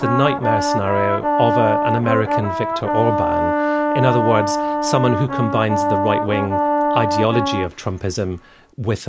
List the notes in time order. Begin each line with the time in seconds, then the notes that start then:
0.00 C#4
0.42 D4
0.83 E4
1.21 D4
2.04 C4
2.24 D4
2.43 E4
2.85 D4
5.27 C#4
5.67 D4
6.29 C#4
6.48 D4
7.28 C#4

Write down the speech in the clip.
the nightmare scenario of a, an American Viktor Orban. In other words, someone who combines the right wing ideology of Trumpism with